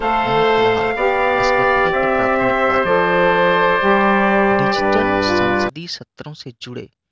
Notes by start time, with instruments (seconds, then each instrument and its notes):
0.00 bassoon A3, saxophone A4, oboe C5, trumpet F5
0.95 bassoon B3, saxophone G4, oboe D5
1.91 bassoon C4, trumpet E5
2.38 oboe C5
2.84 bassoon F3, saxophone A4, trumpet D5
3.79 bassoon G3, saxophone G4
4.75 bassoon G2, oboe B4
5.23 saxophone F4